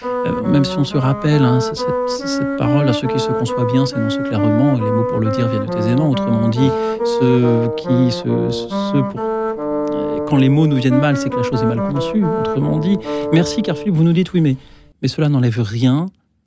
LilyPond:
\new Staff \with { instrumentName = "bassoon" } { \time 4/4 \tempo 4 = 138 b4 fis4 gis4 a4 | b4 cis'4 d'4 a4 | b4 cis'4 d'4 b4 | c'4 f4 g4 a4 |
ais4 dis4 f4 ais,4 | g4 a4 d2~ | d4 d'8 cis'8 b8 a8 g8 e8 | a4 a,4 d2 | }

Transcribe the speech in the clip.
euh, même si on se rappelle hein, cette, parole, à ceux qui se conçoivent bien, s'énonce clairement, les mots pour le dire viennent aisément. Autrement dit, ceux qui, ceux, ceux pour euh, quand les mots nous viennent mal, c'est que la chose est mal conçue. Autrement dit, merci car Philippe, vous nous dites oui, mais, mais cela n'enlève rien